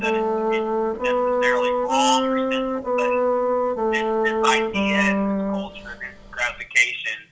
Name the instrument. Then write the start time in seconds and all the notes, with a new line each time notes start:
bassoon
0.00 A3
0.98 B3
1.88 C4
2.83 B3
3.75 A3
4.73 G3